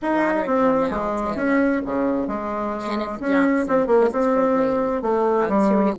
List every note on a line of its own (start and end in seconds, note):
0.02 0.46 D#4
0.46 0.89 C4
0.89 1.35 G#3
1.35 1.81 C#4
1.85 2.27 C#3
2.27 3.19 G#3
3.19 3.65 C#4
3.67 3.87 C4
3.87 4.10 A#3
4.12 5.02 C4
5.02 5.47 A3
5.48 5.94 G3